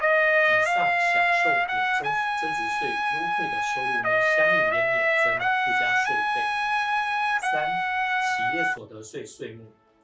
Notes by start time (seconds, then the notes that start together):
0.00 D#5
0.65 F5
1.68 F#5
2.03 G#5
4.04 D#5
4.71 E5
5.39 F#5
6.05 G#5
7.42 F#5